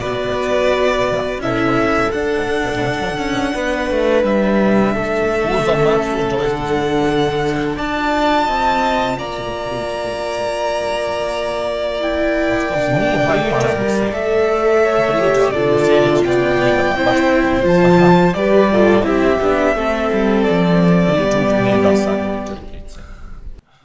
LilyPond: <<
  \new Staff \with { instrumentName = "violin" } { \time 4/4 \tempo 4 = 85 d''2 e''4 fis''4~ | fis''2 e''2~ | e''4 fis''2 a''4~ | a''4 ais''2.~ |
ais''4 g''2. | e''2 d''4 g''4~ | g''4 a''4 d''4 e''4~ | e''4 d''2. | }
  \new Staff \with { instrumentName = "violin" } { \time 4/4 b'2 a'2~ | a'4 b'2 a'4~ | a'2. d''4 | dis''4 d''2.~ |
d''1~ | d''4 cis''4 a'4 d''4 | c''2 b'8 a'8 g'4 | a'2 g'2 | }
  \new Staff \with { instrumentName = "viola" } { \time 4/4 fis'2 e'4 d'4~ | d'1 | cis'4 d'2~ d'16 f'8.~ | f'1~ |
f'4 e'4 d'4 ais'4 | a'4. g'8 f'2 | e'4 f'4 g'8 f'8 e'8 d'8 | c'2 b2 | }
  \new Staff \with { instrumentName = "cello" } { \time 4/4 b2 cis'4 d'4~ | d'8 cis'8 b8 a8 g4 a4~ | a4 d2 d'4 | c'4 ais2.~ |
ais2. a8 g8 | a2 d4 b4 | c'4 f4 g4 c'8 b8 | a8 g8 f4 g2 | }
>>